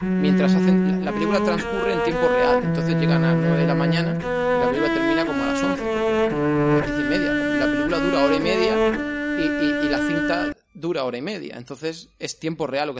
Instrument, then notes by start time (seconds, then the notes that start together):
cello
0.01 F#3
1.06 G#3
1.61 A#3
2.11 B3
2.62 E3
4.22 B3
4.74 E4
5.26 C#4
5.78 A3
6.31 D3
6.84 D4
7.90 C#4
8.41 A3
8.95 D4